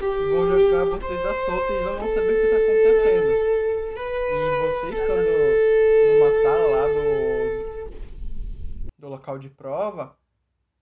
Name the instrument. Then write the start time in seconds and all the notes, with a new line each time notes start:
viola
0.00 G4
1.01 C5
2.01 A4
3.95 B4
4.91 A4